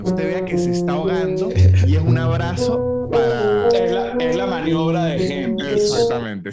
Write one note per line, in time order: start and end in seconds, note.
0.04 0.52 F#3
0.52 1.02 F3
1.02 1.54 F#3
1.54 2.05 F#2
2.05 2.57 B2
2.57 3.09 B3
3.11 3.37 A#3
3.37 3.61 G#3
3.61 4.12 A#3
4.12 4.63 B3
4.63 5.15 E3
5.17 5.68 F#3
5.68 5.94 G#3
5.95 6.21 A#3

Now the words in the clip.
Usted vea que se está ahogando y es un abrazo para... Es la, es la maniobra de Henry. Exactamente.